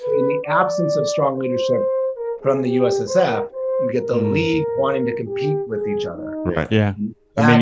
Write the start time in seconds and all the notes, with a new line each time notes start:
0.00 B4
0.43 D5
1.33 C5
2.16 A#4
2.41 G#4
2.63 G4
3.06 C5
3.26 A#4
3.52 C5
3.94 A#4
5.25 G4
5.68 G#4
6.14 D#4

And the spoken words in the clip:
so in the absence of strong leadership from the USSF, you get the Mm. league wanting to compete with each other. Right. Yeah. I mean,